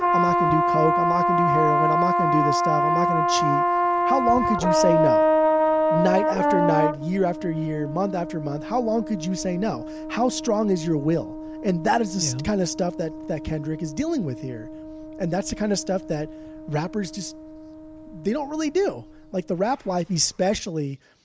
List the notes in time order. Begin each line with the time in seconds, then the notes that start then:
0.00 F4
4.63 D#4
6.36 D4
6.93 D#4